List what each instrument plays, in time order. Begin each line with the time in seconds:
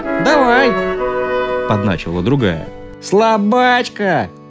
0.00 bassoon C#4, clarinet E4, oboe G#4, flute E5
0.27 bassoon B3
0.48 bassoon A#3, clarinet F#4, oboe C#5
0.73 bassoon F#3
0.96 bassoon B3, oboe B4, flute D#5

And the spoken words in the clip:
Давай. Подначила другая. Слабачка!